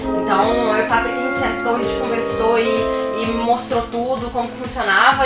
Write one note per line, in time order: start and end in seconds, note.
0.00 0.86 C4
0.00 0.90 D#4
0.00 0.44 G#4
0.00 0.90 D#5
0.44 0.87 F#4
0.86 1.73 C#4
0.86 2.62 C#4
0.86 1.74 F4
0.86 1.76 F5
1.74 2.60 G3
1.74 2.61 A#4
1.74 3.49 D#5
2.60 3.47 A3
2.60 3.49 C4
2.60 3.48 C5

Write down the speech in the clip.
Então, eu e o Patrick, a gente sentou, a gente conversou e, e mostrou tudo, como funcionava.